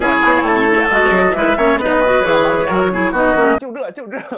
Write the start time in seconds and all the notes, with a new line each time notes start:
0.00 C#4 E4 G#4 C#5
0.24 B3
0.42 A3 A4
0.90 G#3 F#4 D#5
1.10 F#3
1.34 G#3 E4 B4 E5
1.57 A#3 C#4 C#5
1.76 B3 D#4 B4 D#5
2.04 F#4
2.23 E3 G#4 C#5
2.68 F#3 F#4 A#4
2.91 E4 G#4
3.11 B3 D#4 F#4 D#5
3.35 A#3 C#4